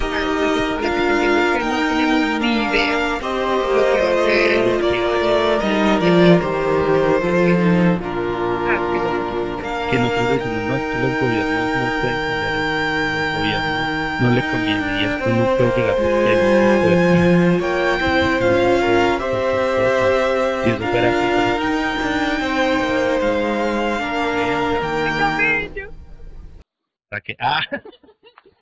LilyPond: <<
  \new Staff \with { instrumentName = "violin" } { \time 4/4 \tempo 4 = 75 dis''4 f''4 g''4 f''4 | dis''2 d''4 dis''8 d''8 | c''2 ais'2 | f''4 g''2.~ |
g''1 | gis''2 g''4 f''4 | e''2 f''4 g''4~ | g''4 f''2 g''4 | }
  \new Staff \with { instrumentName = "violin" } { \time 4/4 ais'1 | c''2 ais'2~ | ais'4 a'4 f'2 | ais'1~ |
ais'2. c''4~ | c''2 cis''8 c''4 ais'8 | c''2 ais'2 | c''2 ais'2 | }
  \new Staff \with { instrumentName = "viola" } { \time 4/4 g'4 f'4 dis'4 d'4 | g'4 f'2 dis'8 f'8 | g'4 f'8 dis'8 d'2~ | d'4 dis'2.~ |
dis'1 | f'2~ f'8 e'8 f'4 | g'2 f'4 dis'4~ | dis'2 d'4 ais4 | }
  \new Staff \with { instrumentName = "cello" } { \time 4/4 dis'4 d'4 dis'4 ais4 | c'8 ais8 a4 ais8 a8 g8 f8 | dis4 f4 ais,2 | ais4 dis'2 dis4~ |
dis2 dis'8 d'8 c'8 ais8 | gis8 g8 f4 ais8 c'8 cis'4 | c'2 d'4 dis'8 d'8 | c'8 ais8 gis4 ais4 dis4 | }
>>